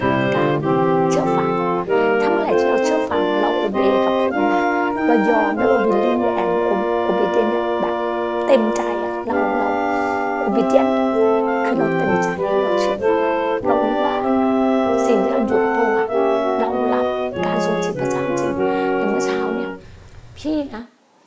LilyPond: <<
  \new Staff \with { instrumentName = "clarinet" } { \time 4/4 \tempo 4 = 97 c''4 g'4 a'4 ais'4 | c''4 d''4 dis''4 f''4 | g''4 f''8 dis''8 d''2~ | d''2. f''4~ |
f''4 e''4. f''8 g''4 | d''4 c''4 d''4 e''4~ | e''4 fis''4 e''4 dis''4 | cis''4 b'4 ais'2 | }
  \new Staff \with { instrumentName = "saxophone" } { \time 4/4 e'8 f'8 g'4. f'8 dis'8 d'8 | c'4 f'4 c''4 ais'4~ | ais'4 c''4 ais'2~ | ais'2. g'4~ |
g'2 a'4 g'8 a'8 | b'4 a'4 g'2~ | g'4 a'4 g'8 fis'4. | gis'4 fis'8 f'8 fis'2 | }
  \new Staff \with { instrumentName = "saxophone" } { \time 4/4 g4 c'2 ais4 | f'8 dis'8 d'4 g'4 f'4 | dis'8 d'8 c'8 f'2~ f'8~ | f'2. d'4~ |
d'4 c'2. | g'8 f'8 e'4 d'4 c'4~ | c'2 cis'4 b4 | gis4 cis'2. | }
  \new Staff \with { instrumentName = "tuba" } { \time 4/4 c8 d8 e4 f4 g4 | a4 ais4 c'4 d'4 | dis'4 a4 ais2~ | ais2. b4~ |
b4 c'4 a4 e8 f8 | g4 a4 b4 c'4 | ais4 a4 ais4 b4 | f4 cis4 fis2 | }
>>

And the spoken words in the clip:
การเชื่อฟังถ้าเมื่อไหร่ที่เราเชื่อฟังเราโอเบกับพงนะ เรายอมแล้วเรา willing and obedient เนี่ยแบบ เต็มใจอะเราเรา obedient คือเราเต็มใจแล้วเราเชื่อฟังอะเรารู้ว่าสิ่งที่เราอยู่กับพระองอะเรารับการทรงสิทธิพระเจ้าจริงอย่างเมื่อเช้าเนี่ยพี่นะ